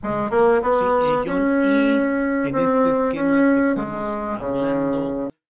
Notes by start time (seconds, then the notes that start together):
0.03 G#3
0.30 A#3
0.62 B3
1.26 C#4
2.52 C4
3.14 C#4
3.76 G#3
4.39 C#3